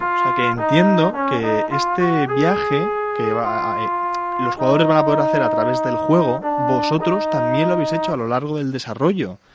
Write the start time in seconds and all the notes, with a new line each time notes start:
0.00 F4
0.57 D#4
1.13 C#4
1.43 D#4
1.71 F4
1.99 F#4
2.28 G#4
3.44 F4
4.57 D#4
6.41 D4
7.00 D#4